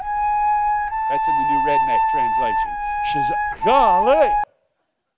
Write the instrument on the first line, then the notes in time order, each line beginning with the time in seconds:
flute
0.00 G#5
0.89 A5
2.65 G#5
3.60 A5
4.02 G#5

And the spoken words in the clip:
That's in the new redneck translation. Shazam. Golly.